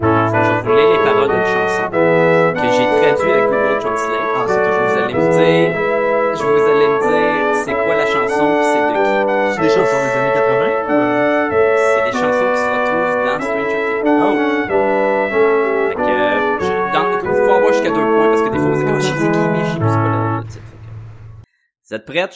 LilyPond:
<<
  \new Staff \with { instrumentName = "trumpet" } { \time 4/4 \tempo 4 = 94 a'8 b'8 cis''4 dis''4 e''4 | fis''4 e''8 d''8 cis''4 d''4 | e''2 cis''4 d''4 | e''4 fis''4 g''8 fis''8 e''4~ |
e''4 fis''4 e''4 d''4~ | d''4 e''4 fis''4 e''4~ | e''4 d''4 cis''4 b'4 | cis''4 b'2 a'4 | }
  \new Staff \with { instrumentName = "horn" } { \time 4/4 e'4 a'2 gis'4 | b'2 a'2 | gis'4 b'4 a'4. gis'8 | a'2 b'4 cis''4~ |
cis''4 d''4 cis''4 b'4~ | b'4 a'2 b'4 | a'8 g'8 fis'8 gis'8 a'8 gis'8 fis'8 e'8~ | e'4 fis'4 e'2 | }
  \new Staff \with { instrumentName = "trombone" } { \time 4/4 cis'8 d'8 e'4 fis'4 b4 | d'4 e'2 fis'4 | b4 e'2 d'4 | e'4 d'2 a'4~ |
a'2. fis'4~ | fis'4 e'4 d'8 cis'8 d'4 | cis'4 d'4 fis'4 b4 | a4. gis16 fis16 gis4 cis'4 | }
  \new Staff \with { instrumentName = "tuba" } { \time 4/4 a,4 a8 gis8 fis4 e4 | b8 a8 gis4 a4 fis4 | e4 gis4 a4 b4 | cis'4 d'4 g4 a4~ |
a4 d'4 a4 b4~ | b4 cis'4 d'4 g4 | a4 b4 fis4 gis4 | a4 d4 e4 a,4 | }
>>